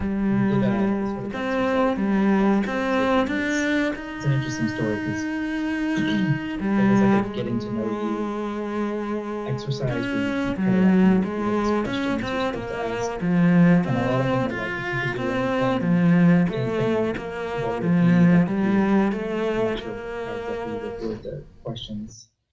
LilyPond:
\new Staff \with { instrumentName = "cello" } { \time 4/4 \tempo 4 = 91 g2 c'4 g4 | c'4 d'4 dis'2~ | dis'2 g4 gis4~ | gis2. cis'4 |
fis4 gis4 cis'8 c'8 ais4 | f4 c'4 f'4 c'4 | f4 a4 ais4 f4 | g4 a4 ais2 | }